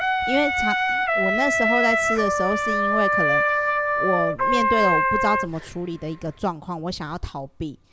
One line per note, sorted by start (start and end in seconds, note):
0.00 1.07 F#5
1.07 2.16 E5
2.17 4.35 D5
4.39 5.48 C5